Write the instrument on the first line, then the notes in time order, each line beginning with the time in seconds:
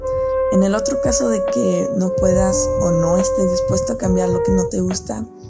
horn
0.00 C5
0.68 C#5
2.04 C5
4.04 A#4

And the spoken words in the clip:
En el otro caso de que no puedas o no estés dispuesto a cambiar lo que no te gusta,